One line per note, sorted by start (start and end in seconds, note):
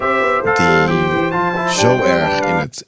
0.00 0.21 C4
0.00 0.44 G4
0.00 2.23 C5
0.00 0.44 E5
0.21 0.41 B3
0.41 0.63 A3
0.41 0.88 A4
0.41 0.87 F5
0.66 0.88 G3
0.87 1.11 F3
0.87 1.32 G4
0.87 1.31 G5
1.12 1.33 E3
1.31 1.76 F3
1.31 1.54 F4
1.31 1.75 A5
1.56 1.75 E4
1.75 2.64 G3
1.75 1.97 D4
1.75 2.42 G5
1.99 2.19 C4
2.19 2.64 D4
2.19 2.64 B4
2.42 2.64 F5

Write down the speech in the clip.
die zo erg in het,